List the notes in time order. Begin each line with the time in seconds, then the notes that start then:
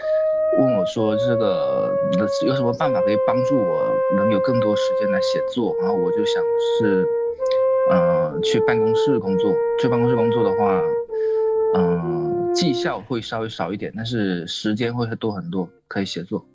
0.00 D#5
0.95 C#5
2.79 C5
5.56 A#4
7.38 C5
8.31 A4
9.23 A#4
11.09 A4
12.03 F4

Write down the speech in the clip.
问我说：“这个有什么办法可以帮助我能有更多时间来写作？”然后我就想是，嗯，去办公室工作。去办公室工作的话，嗯，绩效会稍微少一点，但是时间会多很多，可以写作。